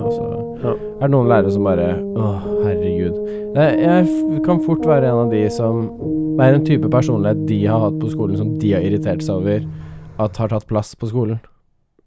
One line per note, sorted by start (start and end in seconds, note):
0.00 0.60 A#3
0.62 1.22 G#3
1.22 2.42 G3
2.43 3.62 G#3
3.62 4.79 D#4
4.79 5.99 A#3
6.02 9.62 D#3